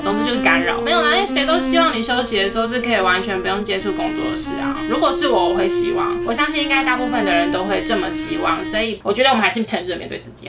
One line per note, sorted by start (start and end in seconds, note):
0.00 0.31 D4
0.31 0.63 C4
0.63 1.26 A#3
1.26 1.88 C4
1.88 3.77 A#3
3.79 4.42 D#4
4.44 4.75 C#4
4.75 5.05 D#4
5.05 6.32 F4
6.33 6.95 D#4
6.95 7.58 D4
7.58 8.83 D#4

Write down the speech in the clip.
总之就是干扰，没有啦，因为谁都希望你休息的时候是可以完全不用接触工作的事啊。如果是我，我会希望，我相信应该大部分的人都会这么希望。所以我觉得我们还是诚实的面对自己。